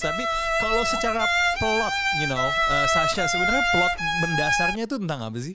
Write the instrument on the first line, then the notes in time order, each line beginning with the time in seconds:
violin
0.01 E5
1.18 F5
1.55 G5
2.35 E5
3.16 F5
3.98 G#5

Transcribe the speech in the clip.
Tapi kalau secara plot, you know, eh, Sasha sebenarnya plot mendasarnya itu tentang apa sih?